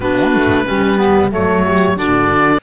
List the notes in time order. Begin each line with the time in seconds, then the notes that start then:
0.00 B3 D4 F#4 B4
0.32 A3
0.65 G3 C#4 G4
0.97 B3
1.31 F#3 A3 A4 C#5
1.64 G4
1.96 D3 D4 F#4 D5